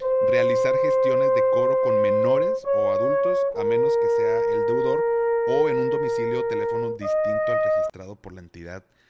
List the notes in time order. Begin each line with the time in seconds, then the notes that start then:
0.00 C5
2.64 C#5
3.54 A#4
7.01 D#5